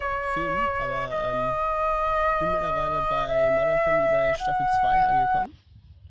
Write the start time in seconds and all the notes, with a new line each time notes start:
0.00 C#5
1.09 D#5
3.27 E5
4.37 F#5